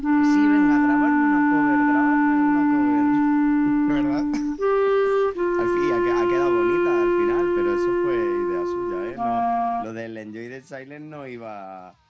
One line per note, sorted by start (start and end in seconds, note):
0.00 4.56 D4
4.57 5.33 G4
5.34 9.14 F4
9.14 9.85 A#3